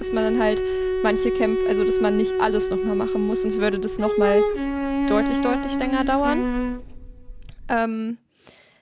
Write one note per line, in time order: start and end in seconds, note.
0.00 3.96 F#4
3.99 4.54 G#4
4.54 6.22 C#4
6.22 6.79 B3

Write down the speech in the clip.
dass man dann halt manche Kämpfe, also dass man nicht alles nochmal machen muss, sonst würde das nochmal deutlich, deutlich länger dauern. Ähm,